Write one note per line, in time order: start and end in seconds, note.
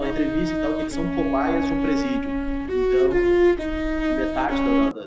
0.00 0.90 D#4
0.91 2.68 C#4
2.68 3.12 F#4
3.12 3.57 F4
3.58 4.47 D#4
4.49 4.91 C#4